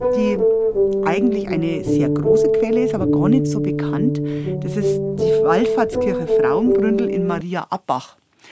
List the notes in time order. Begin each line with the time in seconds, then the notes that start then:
0.00 B3
0.37 A3
0.74 G3
1.47 F#3
1.86 D3
2.23 A3
2.99 D3
4.44 F#3
4.80 G3
5.18 A3
5.94 B3
6.27 A3
6.65 G3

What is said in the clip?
die eigentlich eine sehr große Quelle ist, aber gar nicht so bekannt. Das ist die Wallfahrtskirche Frauenbründel in Maria Abbach.